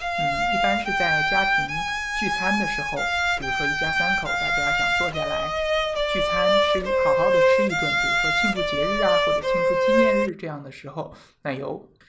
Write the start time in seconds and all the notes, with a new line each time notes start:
0.00 F5
0.85 G5
1.68 G#5
2.96 F5
3.42 G5
4.25 F5
5.14 D#5
5.95 D5
6.85 C5
7.69 F5
8.55 D5
9.42 C5